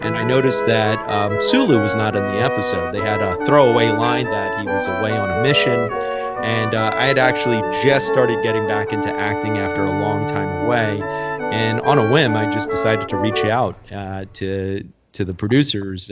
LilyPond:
<<
  \new Staff \with { instrumentName = "trumpet" } { \time 4/4 \tempo 4 = 142 b'2 cis''8 dis''8 e''8 gis''8 | fis''4 dis''2 e''4 | fis''4. g''8 a''4 g''4 | fis''4 e''4 cis''4 d''4 |
e''4 fis''4 a''2~ | a''4 fis''2.~ | fis''2 a''4 fis''4 | g''4 fis''4 e''4 d''4 | }
  \new Staff \with { instrumentName = "horn" } { \time 4/4 gis'8 a'8 b'4 a'4 b'4 | cis''4 b'2 a'4~ | a'2. b'8 cis''8 | d''2 cis''4 b'4 |
a'1~ | a'1~ | a'1~ | a'2~ a'8 g'8 fis'4 | }
  \new Staff \with { instrumentName = "trombone" } { \time 4/4 e'2.~ e'8 dis'8 | cis'4 fis'2 e'4 | d'2 e'4 d'8 e'8 | fis'4 b4 fis'2 |
e'4 d'2 cis'4 | e'8 cis'8 d'2.~ | d'2 e'4 d'4 | cis'4 d'4 cis'4 d'8 fis'8 | }
  \new Staff \with { instrumentName = "tuba" } { \time 4/4 e8 fis8 gis4 a4 gis4 | ais4 b2 cis'4 | d'2 cis'4 b4~ | b8 a8 gis4 ais4 b4 |
cis'4 d'4 fis8 g8 a4~ | a4 d'2 d4~ | d4 d'4 cis'4 b4 | a4 d'4 a4 b8 a8 | }
>>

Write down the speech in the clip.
And I noticed that um, Sulu was not in the episode. They had a throwaway line that he was away on a mission. And uh, I had actually just started getting back into acting after a long time away. And on a whim, I just decided to reach out uh, to to the producers.